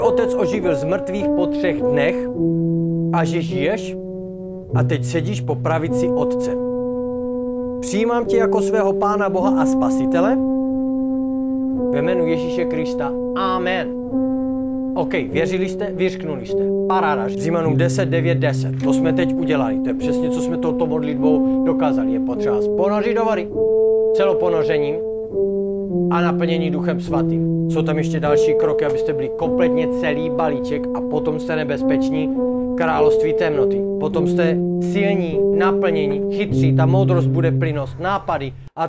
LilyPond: \new Staff \with { instrumentName = "tuba" } { \time 4/4 \tempo 4 = 51 b8 cis'8 d'8 b8 e4 fis4 | b,4 b2 g4 | c'2 b2 | c'4 fis4 g4 c4 |
c'4 b4 c'4 gis4 | a4. g8 f4 e4 | a4 b2 c'8 b8 | a8 g8 f4 g4 c4 | }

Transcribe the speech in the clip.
otec oživil z mrtvých po třech dnech a že žiješ a teď sedíš po pravici Otce. Přijímám tě jako svého Pána Boha a Spasitele ve jménu Ježíše Krista. Amen. OK, věřili jste, vyřknuli jste. Paráda. Římanům 10, 9, 10. To jsme teď udělali. To je přesně, co jsme touto modlitbou dokázali. Je potřeba ponořit do vody celoponořením a naplnění duchem svatým. Jsou tam ještě další kroky, abyste byli kompletně celý balíček a potom jste nebezpeční království temnoty. Potom jste silní, naplnění, chytří, ta moudrost bude plynost, nápady a